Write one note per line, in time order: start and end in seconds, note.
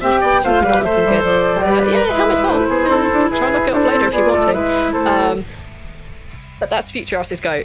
0.00 0.21 C4
0.00 0.42 G4
0.00 0.20 E5
0.00 0.44 G5
0.20 0.43 B3
0.20 0.41 D5
0.42 0.62 A3
0.42 0.64 F4
0.42 0.63 C5
0.42 0.80 F5
0.62 0.83 G3
0.62 0.85 G4
0.62 0.84 B4
0.80 1.04 A3
0.80 1.64 A4
0.80 1.65 C5
0.80 1.21 E5
1.05 1.23 G3
1.23 1.64 F3
1.23 2.05 D5
1.64 2.06 G3
1.64 2.05 G4
1.64 2.68 B4
2.06 2.47 G#3
2.06 4.13 E4
2.06 2.46 E5
2.46 2.67 A3
2.46 3.29 C5
2.67 2.88 B3
2.67 2.89 G#4
2.88 3.08 C4
2.88 3.30 A4
3.13 3.29 D4
3.29 3.70 E4
3.29 3.71 G#4
3.29 3.71 B4
3.71 3.92 D4
3.71 4.11 A4
3.71 4.13 C5
3.92 4.11 C4
4.11 4.31 B3
4.11 4.51 F4
4.11 4.32 G#4
4.11 4.53 D5
4.33 4.53 A3
4.33 4.53 A4
4.51 4.94 G#3
4.51 5.34 E4
4.51 4.92 B4
4.51 4.92 E5
4.92 5.36 A3
4.92 5.33 A4
4.92 5.33 C5